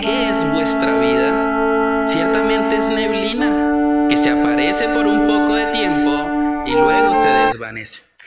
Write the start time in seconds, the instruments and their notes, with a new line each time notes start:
0.00 bassoon A3, clarinet C#4, oboe A4, flute E5
3.36 bassoon D4, clarinet D4, flute F#5
6.68 bassoon A#3, oboe A#4, flute G5
7.08 bassoon A3, oboe C5